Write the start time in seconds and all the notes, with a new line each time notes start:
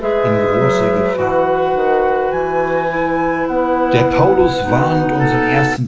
0.00 G#3 G#4 B4 E5
0.58 F#3
1.14 E3 F#4 F#5
1.74 D#3
2.31 E3 G#5
2.88 E4
3.47 B3 F#5
4.61 B2 D#4
5.18 A4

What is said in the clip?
in große Gefahr. Der Paulus warnt uns im 1.